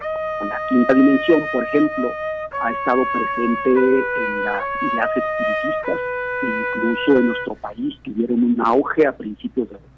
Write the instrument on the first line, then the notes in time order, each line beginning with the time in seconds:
trumpet
0.00 D#5
2.51 C#5
3.75 B4
4.59 C#5
5.00 D#5
5.84 B4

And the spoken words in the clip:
la quinta dimensión, por ejemplo, ha estado presente en las ideas espiritistas, que incluso en nuestro país tuvieron un auge a principios